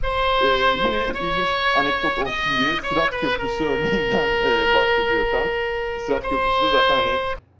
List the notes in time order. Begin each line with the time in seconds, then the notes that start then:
0.03 C5
1.13 C#5
2.25 D#5
2.82 C#5
3.11 B4
3.38 A#4
6.22 C5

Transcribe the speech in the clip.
Ee, yine ilginç anekdot olsun diye Sırat Köprüsü örneğinden e, bahsediyor Kant. Sırat Köprüsü de zaten hani